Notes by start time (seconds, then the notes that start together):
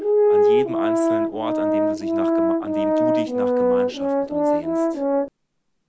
0.00 G#4
0.65 E4
1.32 D#4
1.99 E4
2.62 D#4
3.26 B3
3.94 C#4
4.29 D4
4.62 E4
4.94 C#4